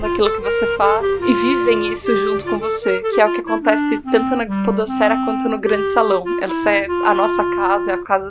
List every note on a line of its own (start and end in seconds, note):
0.01 0.22 F4
0.22 0.42 A4
0.42 0.80 A#4
0.80 1.00 A4
1.00 1.19 G4
1.19 1.99 F4
2.03 2.43 G4
2.43 2.59 F4
2.59 2.79 A4
2.81 3.01 A#4
3.02 3.12 A4
3.12 3.22 G4
3.23 3.43 F4
3.44 3.60 E4
3.60 4.01 D4
4.02 4.43 C4
4.44 4.84 G3
4.85 5.62 C4
5.62 6.22 G4
6.22 6.42 F4
6.45 6.85 E4
6.85 8.05 F4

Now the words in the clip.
daquilo que você faz e vivem isso junto com você, que é o que acontece tanto na Podosfera quanto no Grande Salão. Essa é a nossa casa, é a casa